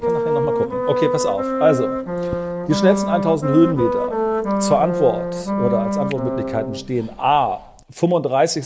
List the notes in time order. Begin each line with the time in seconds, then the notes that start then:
0.00 A#3
0.68 B3
1.35 C4
2.05 F3
2.68 G3
3.41 C4
3.75 B3
4.09 A3
4.43 G3
4.78 F3
5.45 G3
6.13 C3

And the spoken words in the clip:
kann nachher nochmal gucken. Okay, pass auf. Also, die schnellsten 1000 Höhenmeter zur Antwort oder als Antwortmöglichkeiten stehen A, 35